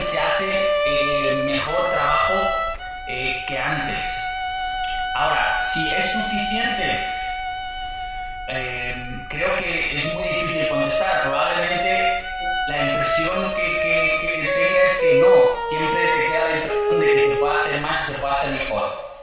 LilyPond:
\new Staff \with { instrumentName = "violin" } { \time 4/4 \tempo 4 = 108 d''2. e''4~ | e''4 fis''2.~ | fis''1~ | fis''1~ |
fis''2 dis''2~ | dis''4 f''4 fis''4 e''4 | dis''2 cis''4 b'4 | ais'2 gis'2 | }